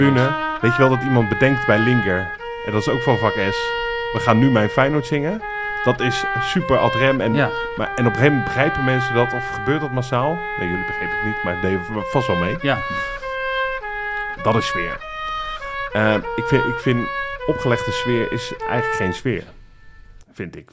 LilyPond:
\new Staff \with { instrumentName = "oboe" } { \time 4/4 \tempo 4 = 100 dis'4 f'8 g'8 gis'2 | ais'1~ | ais'4 gis'4 g'4 c''4 | ais'4 g'2.~ |
g'4 gis'2. | c''4 cis''4 c''4 gis'4 | cis''4 dis''4 cis''8 b'8 ais'4 | cis''4 b'2 a'4 | }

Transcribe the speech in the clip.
tribune. Weet je wel dat iemand bedenkt bij Linker, en dat is ook van vak S, we gaan nu mijn Feyenoord zingen. Dat is super ad rem. En, ja, maar, en op een gegeven moment begrijpen mensen dat, of gebeurt dat massaal? Nee, jullie begrepen het niet, maar deden vast wel mee. ja. Dat is sfeer. Eh, ik, vind, ik vind opgelegde sfeer is eigenlijk geen sfeer. Vind ik.